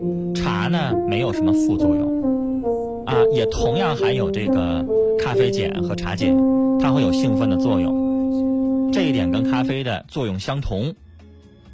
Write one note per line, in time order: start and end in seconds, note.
0.00 0.88 F3
0.90 1.32 F4
1.32 1.76 D#4
1.79 2.21 D4
2.21 2.63 C4
2.63 3.07 A#3
3.10 3.55 A3
3.58 3.97 A#3
3.97 4.42 G3
4.45 4.87 C4
4.87 5.31 A3
5.32 5.75 G3
5.75 6.19 F3
6.19 9.72 C4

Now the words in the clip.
茶呢没有什么副作用，啊，也同样含有这个。咖啡碱和茶碱，它会有兴奋的作用，这一点跟咖啡的作用相同，